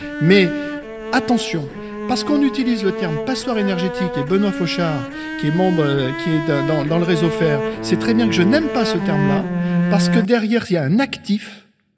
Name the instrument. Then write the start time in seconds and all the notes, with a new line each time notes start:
cello
0.00 D4
0.81 A3
1.74 G#3
2.60 A3
3.42 B3
4.27 C#4
5.12 D#4
6.00 E4
6.88 A3
7.74 A2
8.61 A3
8.98 G3
9.41 F3